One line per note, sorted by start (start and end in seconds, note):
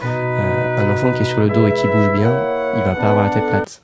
0.00 1.46 B2
0.00 1.48 D#4
0.00 1.46 F#4
0.00 1.46 B4
1.46 2.20 G#3
1.46 2.95 E4
1.46 2.20 B4
1.46 2.21 E5
2.20 2.93 A#3
2.20 2.92 C#5
2.20 3.64 F#5
2.92 3.64 B3
2.92 3.64 D4
2.92 3.28 B4
3.34 3.64 A4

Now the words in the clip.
Euh, un enfant qui est sur le dos et qui bouge bien, il va pas avoir la tête plate.